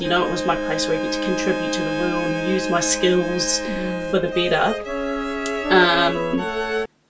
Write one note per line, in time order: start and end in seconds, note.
0.00 4.84 G#3
0.00 4.33 D#4
0.00 4.83 C5
0.00 4.31 G#5
4.31 6.37 G#4
4.31 4.82 D#5
4.84 5.61 C#4
4.84 6.86 C#5
4.84 6.37 E5
5.62 5.87 D4
5.87 6.12 C#4
6.12 6.36 B3
6.36 6.86 A3
6.36 6.86 A4
6.36 6.86 F#5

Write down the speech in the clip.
You know, it was my place where I get to contribute to the world and use my skills for the better. Um,